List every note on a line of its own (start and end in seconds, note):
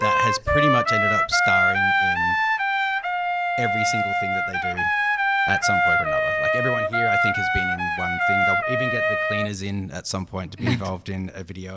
0.00 0.42 C5
0.46 0.85 D5
0.85 1.28 E5
1.31 1.74 F5
1.74 2.15 G5
2.15 2.58 A5
2.58 3.02 G5
3.02 4.53 F5
4.53 4.63 G5
4.63 4.73 F5
4.76 5.17 G#5
5.17 5.60 G5
5.61 6.04 F5
6.04 6.90 D#5
6.92 7.33 F5
7.33 7.76 F#5
7.77 7.98 G#5
7.98 8.20 F#5
8.20 8.61 F5
8.61 9.48 D#5